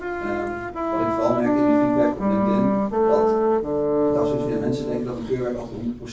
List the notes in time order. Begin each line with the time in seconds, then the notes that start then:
0.00 F4
0.74 E4
1.43 D4
2.19 G3
2.90 A3
3.61 D3